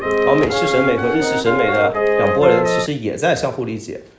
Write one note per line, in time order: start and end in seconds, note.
0.00 0.49 G#3
0.00 0.48 C4
0.00 0.97 G#4
0.00 0.48 D#5
0.49 0.71 C#4
0.49 1.20 C#4
0.49 0.96 F5
0.71 0.95 C4
0.97 1.19 A#3
0.97 1.46 A#4
0.97 1.44 F#5
1.19 1.43 C4
1.19 1.44 D#4
1.44 1.92 C#4
1.44 1.67 F4
1.44 1.70 G#4
1.44 1.92 F5
1.67 1.91 F#4
1.67 1.94 A#4
1.92 2.39 G#3
1.92 2.41 G#4
1.92 2.86 C5
1.92 2.40 D#5
2.39 2.86 F3
2.39 2.86 A4
2.39 2.63 F5
2.63 2.86 D#5